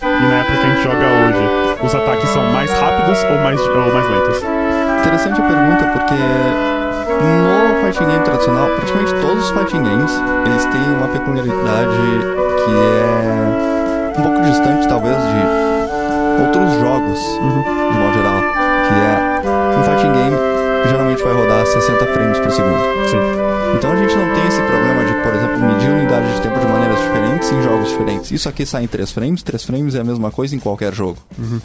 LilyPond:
<<
  \new Staff \with { instrumentName = "flute" } { \time 4/4 \tempo 4 = 68 g''4 fis''4 e''4 fis''8 e''8 | d''4 e''4 fis''4 e''4~ | e''4 d''4 cis''4 b'4~ | b'4 cis''4 d''4 e''4 |
fis''4 e''4 fis''4 a''4~ | a''4 g''4 f''4 e''4 | d''4 e''4 d''4 c''4~ | c''4 b'4 c''4 a'4 | }
  \new Staff \with { instrumentName = "oboe" } { \time 4/4 b'4 a'8 b'8 cis''2 | b'4 a'8 g'8 fis'4 b'4 | cis''4 fis'8 b'4 ais'8 fis'4~ | fis'4 ais'4 b'4 a'4~ |
a'1 | d''2 b'4 c''4 | d''4. c''4 b'8 a'4~ | a'4 g'2. | }
  \new Staff \with { instrumentName = "clarinet" } { \time 4/4 d'8 e'8 fis'8 g'8 a'4 ais'4 | fis'4 e'4 d'2 | cis'4 d'8 e'8 fis'8. e'16 d'4~ | d'4 fis'2 e'4 |
d'4 cis'4 d'4. e'8 | f'4 d'4 g'2~ | g'2~ g'8. f'16 e'4 | d'2 c'8 d'8 e'4 | }
  \new Staff \with { instrumentName = "bassoon" } { \time 4/4 b8 cis'8 d'4 a8 g8 fis4 | b4 cis'4 d'4 gis4 | ais4 b4 fis4 b,4~ | b,4 fis4 b4 cis'4 |
d'4 a4 d2 | d'4 b4 g4 c'4 | b4 c'4 g4 a8 g8 | fis8 d8 g8 fis8 e4 c4 | }
>>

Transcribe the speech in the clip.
e na época que a gente joga hoje, os ataques são mais rápidos ou mais, ou mais lentos? Interessante a pergunta, porque no fighting game tradicional, praticamente todos os fighting games, eles têm uma peculiaridade que é um pouco distante, talvez, de outros jogos, Uhum. de modo geral, que é um fighting game geralmente vai rodar 60 frames por segundo. Sim. Então a gente não tem esse problema de, por exemplo, medir unidade de tempo de maneiras diferentes em jogos diferentes. Isso aqui sai em 3 frames, 3 frames é a mesma coisa em qualquer jogo.